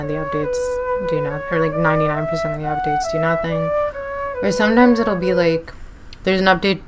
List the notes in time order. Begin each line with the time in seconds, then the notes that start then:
0.00 C#5
0.42 B4
1.29 C#5
1.71 D5
2.14 E5
2.61 F#5
3.03 E5
3.48 D5
3.92 C#5
4.34 B4
4.78 C#5
5.20 B4